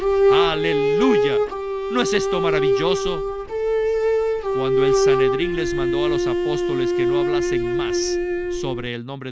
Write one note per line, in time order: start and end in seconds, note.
0.00 0.49 G4
0.49 1.48 G#4
1.49 3.46 G4
3.49 4.42 A4
4.42 5.40 G4
5.40 8.84 F4